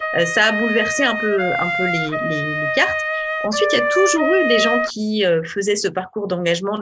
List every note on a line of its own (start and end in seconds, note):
0.00 1.38 D#5
1.38 2.07 F5
2.11 3.51 D#5
3.52 4.17 D5
4.17 4.87 D#5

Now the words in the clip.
ça a bouleversé un peu, un peu les, cartes. Ensuite, il y a toujours eu des gens qui euh, faisaient ce parcours d'engagement de